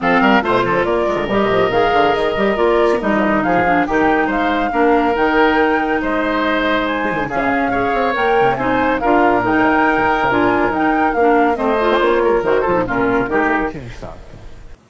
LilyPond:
<<
  \new Staff \with { instrumentName = "flute" } { \time 4/4 \tempo 4 = 140 f''4 c''4 d''4 dis''4 | f''4 dis''4 d''4 dis''4 | f''4 g''4 f''2 | g''2 dis''2 |
gis''4 f''2 g''4 | gis''4 f''4 g''2 | gis''4 g''4 f''4 dis''4 | cis''4 c''4 ais'2 | }
  \new Staff \with { instrumentName = "oboe" } { \time 4/4 a'8 ais'8 c''8 a'8 ais'2~ | ais'1 | gis'4 g'4 c''4 ais'4~ | ais'2 c''2~ |
c''4 gis'4 cis''2 | c''4 ais'2.~ | ais'2. c''4~ | c''8 ais'4 a'8 f'4 g'4 | }
  \new Staff \with { instrumentName = "clarinet" } { \time 4/4 c'4 f'2 g'4 | gis'4. g'8 f'4 dis'4~ | dis'8 d'8 dis'2 d'4 | dis'1~ |
dis'4 cis'4 gis'4 ais'4 | dis'4 f'4 dis'2 | f'4 dis'4 d'4 c'8 f'8~ | f'4 fis'8 f'16 dis'16 cis'4 dis'4 | }
  \new Staff \with { instrumentName = "bassoon" } { \time 4/4 f8 g8 a8 f8 ais8 gis8 g8 f8 | dis8 d8 dis8 g8 ais4 g4 | f4 dis4 gis4 ais4 | dis2 gis2~ |
gis4 cis'4. c'8 ais4 | c'4 d'4 dis'2 | d'4 dis'4 ais4 a4 | ais4 dis8 f8 ais,4 dis4 | }
>>